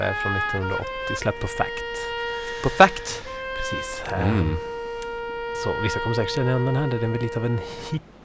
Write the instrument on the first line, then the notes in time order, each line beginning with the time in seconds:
oboe
0.00 G#4
0.60 A#4
0.81 C5
1.19 A#4
3.25 C5
4.06 A#4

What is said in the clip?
det är från 1980. Släppt på Fact. På Fact. Precis. Mm. Eh, Så vissa kommer säkert känna igen den här. Den är väl lite av en hit.